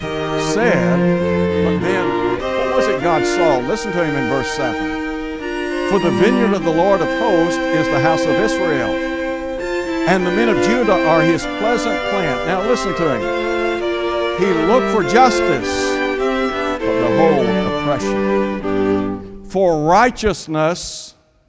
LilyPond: <<
  \new Staff \with { instrumentName = "violin" } { \time 4/4 \tempo 4 = 100 dis''4 c''2 ais'4 | dis''4 f''4 g''2~ | g''4 ais''2 g''4~ | g''1 |
a''4 g''8 f''8 g''4 f''4~ | f''4 e''4 f''4 d''4 | e''4 f''4 g''4 e''4 | c''4 d''4 b'4 g'4 | }
  \new Staff \with { instrumentName = "violin" } { \time 4/4 ais'2 a'4 f'4 | c''4 ais'2.~ | ais'4. c''8 d''4 c''4~ | c''1~ |
c''4 b'4 c''4 d''4~ | d''4 c''2 ais'4~ | ais'4 c''4 g'2 | a'2 g'4 d'4 | }
  \new Staff \with { instrumentName = "viola" } { \time 4/4 g'4 f'4. dis'8 d'4 | g'4 f'4 dis'2~ | dis'4 f'2 e'4~ | e'1 |
f'8 e'8 f'4 e'4 d'4 | g'2 f'2 | g'4 f'4 d'4 c'8 d'8 | e'4 d'2 b4 | }
  \new Staff \with { instrumentName = "cello" } { \time 4/4 dis4 f4 f,4 ais,4 | c'4 d'4 dis'2~ | dis'4 d'4 g4 c'4~ | c'1 |
f'8 e'8 d'4 c'4 b4~ | b4 c'8 ais8 a4 ais4 | a8 g8 a4 b4 c'8 b8 | a8 g8 fis8 d8 g4 g,4 | }
>>